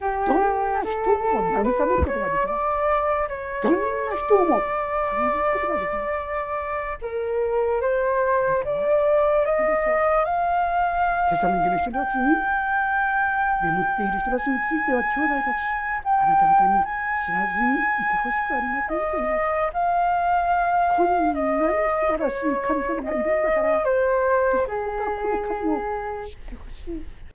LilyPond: \new Staff \with { instrumentName = "flute" } { \time 4/4 \tempo 4 = 73 g'4 a'4 b'8 cis''8 d''4 | cis''4 d''2.~ | d''8 ais'4 c''4 d''4 dis''8~ | dis''8 f''2 g''4.~ |
g''4. gis''2 g''8~ | g''8 gis''2~ gis''8 dis''4 | f''2 dis''4 cis''4 | dis''4 c''4 gis'2 | }